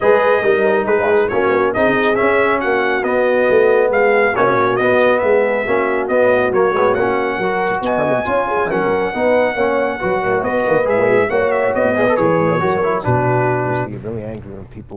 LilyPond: <<
  \new Staff \with { instrumentName = "trumpet" } { \time 4/4 \tempo 4 = 138 dis''2 b'4 cis''4 | dis''4 e''4 fis''4 dis''4~ | dis''4 f''4 cis''4 dis''4 | e''2 dis''4 cis''4 |
fis''2 gis''2 | fis''1 | dis''4 e''4 fis''8 e''8 dis''4 | cis''2 b'2 | }
  \new Staff \with { instrumentName = "horn" } { \time 4/4 b'4 ais'4 gis'4 fis'4 | gis'2 fis'2~ | fis'4 gis'4 fis'2 | gis'4 fis'2.~ |
fis'4 ais'4 dis''4 cis''8 gis'8 | ais'4 b'4 cis''4 b'8 ais'8 | b'2 cis''4. b'8~ | b'4 ais'4 fis'2 | }
  \new Staff \with { instrumentName = "trombone" } { \time 4/4 gis'4 dis'2 cis'4 | dis'4 cis'2 b4~ | b2 cis'4 b4~ | b4 cis'4 b4 ais8 b8 |
cis'4 fis'2 f'4 | cis'4 dis'4 cis'4 fis'4~ | fis'4 gis'4 fis'4. gis'16 a'16 | gis'4 fis'8 e'8 d'2 | }
  \new Staff \with { instrumentName = "tuba" } { \time 4/4 gis4 g4 gis4 ais4 | c'4 cis'4 ais4 b4 | a4 gis4 ais4 b4 | gis4 ais4 b4 fis8 gis8 |
ais4 fis4 b4 cis'4 | fis4 b4 ais4 fis4 | b8 ais8 gis4 ais4 b4 | e4 fis4 b,2 | }
>>